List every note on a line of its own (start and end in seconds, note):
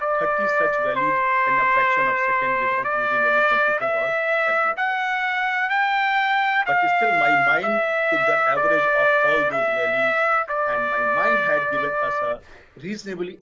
0.00 0.95 D5
0.95 2.84 C5
2.84 3.79 D5
3.80 4.75 E5
4.76 5.69 F#5
5.69 6.65 G5
6.66 7.61 F5
7.62 8.56 E5
8.56 9.51 D5
9.51 10.46 E5
10.48 12.39 D5